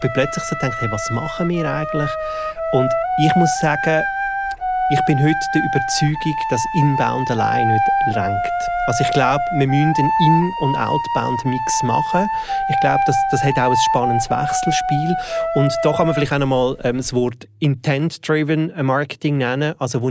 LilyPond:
\new Staff \with { instrumentName = "flute" } { \time 4/4 \tempo 4 = 118 e''2. dis''4~ | dis''4 e''4 fis''4 g''4~ | g''4 fis''4 g''2 | a''2~ a''8 g''4. |
f''2. g''8 a''8~ | a''8 ais''2 a''4.~ | a''8 g''2 a''4 g''8 | fis''2 e''2 | }